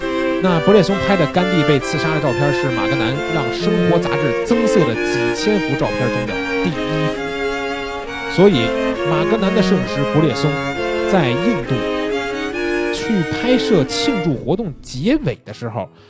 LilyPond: <<
  \new Staff \with { instrumentName = "violin" } { \time 4/4 \tempo 4 = 134 c''4 d''4 e''4 f''4 | g''4 a''4 g''4 f''4 | dis''4 cis''4 c''4 gis''4 | g''4 gis''4 g''4 dis''4 |
f''2 fis''4 f''8 dis''8 | cis''4 dis''2 f''4~ | f''4 cis''4 dis''4 f''8 fis''8 | gis''4 fis''2 f''4 | }
  \new Staff \with { instrumentName = "violin" } { \time 4/4 g'2 c''4 d''4 | c''1 | a'4 ais'4 a'4 ais'4~ | ais'4 c''4 ais'4 gis'4~ |
gis'2 ais'4 c''4 | cis''2 c''4 cis''4 | c''4 ais'4 gis'2 | ais'2 a'4 ais'4 | }
  \new Staff \with { instrumentName = "viola" } { \time 4/4 e'4 g'2 a'4 | g'4 f'4 e'4 f'4~ | f'2 dis'4 f'4 | dis'2 cis'4 dis'4 |
cis'2. c'4 | f'4 ais'4 gis'2 | f'2 dis'4 cis'8 dis'8 | f'4 dis'4 c'4 d'4 | }
  \new Staff \with { instrumentName = "cello" } { \time 4/4 c'4 b4 c'4 d'4 | e'4 f'4 c'8 ais8 a4 | f4 ais4 c'4 d'4 | dis'4 gis4 ais4 c'4 |
cis'2 ais4 a4 | ais8 gis8 fis4 gis4 cis4 | a4 ais4 c'4 cis'4 | d'4 dis'2 ais4 | }
>>